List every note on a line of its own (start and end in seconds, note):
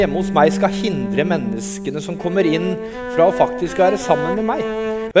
0.00 2.20 G3
2.20 2.92 A3
2.92 3.65 B3
3.67 4.00 C4
4.00 4.37 B3
4.37 5.10 A3